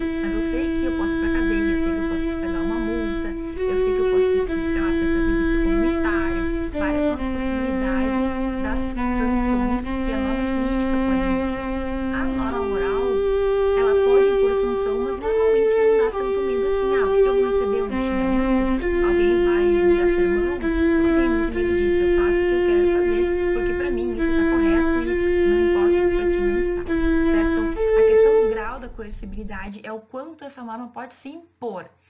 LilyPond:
\new Staff \with { instrumentName = "viola" } { \time 4/4 \tempo 4 = 67 e'1 | fis'4 e'2~ e'8 d'8 | c'2 b4 c'4~ | c'2 g'2~ |
g'4 a'4 g'2 | c'4 f'2 e'4 | f'2. e'4 | f'2 e'4 a'4 | }